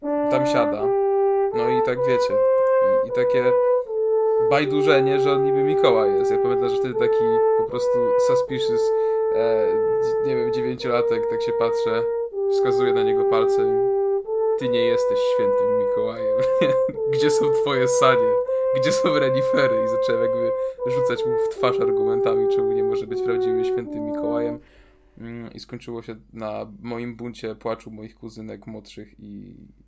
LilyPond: \new Staff \with { instrumentName = "horn" } { \time 4/4 \tempo 4 = 78 d'4 g'4 a'8 b'8 c''4 | b'4 a'4 g'2~ | g'4 a'4 b'4 a'4~ | a'2 ais'2 |
g'2~ g'8 a'8 b'4~ | b'4 c''4 a'4 b'4 | c''2. b'8 a'8 | g'2 fis'4 d'4 | }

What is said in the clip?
tam siada. No i tak wiecie. I, i takie bajdurzenie, że on niby Mikołaj jest. Ja pamiętam, że wtedy taki po prostu suspicious, e, nie wiem, dziewięciolatek, tak się patrzę, wskazuje na niego palcem. Ty nie jesteś świętym Mikołajem. Gdzie są twoje sanie? Gdzie są renifery? I zacząłem jakby rzucać mu w twarz argumentami, czemu nie może być prawdziwym świętym Mikołajem. Mm, I skończyło się na moim buncie płaczu moich kuzynek młodszych i,